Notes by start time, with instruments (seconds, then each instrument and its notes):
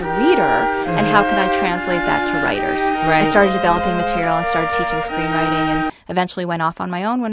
0.00 cello D#4 G4, oboe A#4, flute G5
0.84 cello G#4, oboe C5, flute F5
1.25 cello G4
1.68 cello D4 F4, oboe F5, flute G#5
2.53 cello D#4 G4, oboe D#5, flute G5
2.94 cello A#4
3.38 cello G#3 C5, flute F5
4.23 cello A#3 A#4, oboe D5
5.07 cello D#4, oboe D#5, flute G5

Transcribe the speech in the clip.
a reader, and how can I translate that to writers? I Mm-hmm. Started developing material and started teaching screenwriting, and eventually went off on my own when